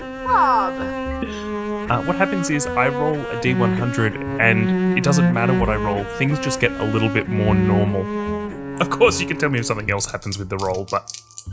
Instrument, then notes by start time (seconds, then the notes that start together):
cello
0.00 C4
1.25 G#3
1.90 C#4
2.51 B3
3.15 A#3
3.45 F#3
3.80 C#4
4.12 C#3
4.41 F#3
5.03 F3
5.34 F#3
5.65 G#3
6.00 A#3
6.29 C4
6.62 C#4
7.26 F#3
7.87 G#3
8.52 C#3